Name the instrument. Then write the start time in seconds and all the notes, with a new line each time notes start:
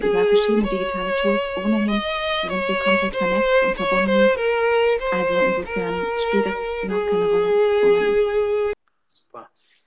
violin
0.01 G#4
0.63 C#5
1.88 D#5
2.48 C#5
3.12 C5
3.77 C#5
4.06 C5
4.36 A#4
4.99 C5
5.65 A#4
6.88 G#4